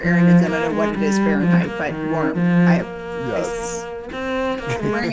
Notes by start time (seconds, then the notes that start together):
0.03 F3
0.47 A#3
0.70 G#3
0.95 G3
1.41 F3
1.64 A#3
1.89 D#3
2.35 F3
2.80 A#3
4.12 C4
4.59 A#3
4.79 G#3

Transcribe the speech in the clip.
Aaron is, I don't know what it is Fahrenheit, but warm. I have yes. I wearing